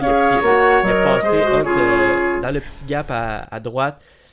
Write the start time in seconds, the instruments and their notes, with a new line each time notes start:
0.00 bassoon C#4, clarinet G#4, oboe C#5, flute F5
0.41 bassoon A#3, clarinet F#4, flute F#5
0.82 bassoon F#3, clarinet A#4, flute D#5
1.21 bassoon G#3, clarinet G#4, oboe C5
1.43 clarinet F#4
1.62 bassoon C#3, clarinet F4, oboe G#4, flute C#5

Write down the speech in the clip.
Il a, il, il a passé entre, euh, dans le petit gap à, à droite.